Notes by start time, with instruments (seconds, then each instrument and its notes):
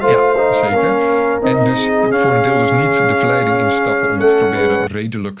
0.00 tuba A3, trombone F4, horn C5, trumpet F5
0.37 trombone D#4
0.70 tuba A#3, trombone C#4, horn A#4
1.41 tuba C4, trombone D#4, trumpet D#5
1.76 horn G#4
2.10 trombone C#4, tuba C#4, trumpet F5
4.19 tuba A3, horn A4, trumpet F#5
4.54 tuba G#3, horn B4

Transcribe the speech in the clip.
Ja, Zeker. En dus voor een deel dus niet de verleiding instappen om het te proberen redelijk